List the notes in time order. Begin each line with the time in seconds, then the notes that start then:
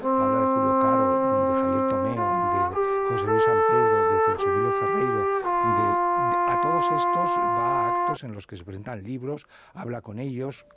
0.00 C4
2.16 F4
2.72 G4
3.26 A4
4.38 G4
5.43 F4